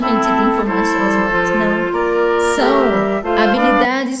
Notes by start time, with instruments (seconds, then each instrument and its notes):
0.00 bassoon A3, clarinet C4, oboe E4, flute A4
0.66 clarinet E4, oboe A4, flute C5
0.98 bassoon G3
1.29 bassoon F3, clarinet F4
1.92 bassoon A#3, oboe A#4, flute D5
2.57 bassoon A3, clarinet G4, flute E5
2.90 bassoon G3
3.22 bassoon A3, clarinet F4, oboe C5, flute F5
3.53 bassoon B3, clarinet D4, oboe D5